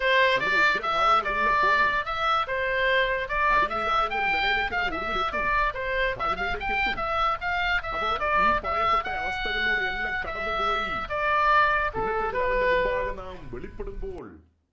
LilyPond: \new Staff \with { instrumentName = "oboe" } { \time 4/4 \tempo 4 = 146 c''4 d''4 e''4 d''4~ | d''4 e''4 c''2 | d''4 e''4 g''4. f''8 | e''4 d''4 c''4 e''8 f''8 |
g''4 e''4 f''4 e''4 | d''4 e''4 fis''2~ | fis''4 e''2 d''4~ | d''4 a'4 b'2 | }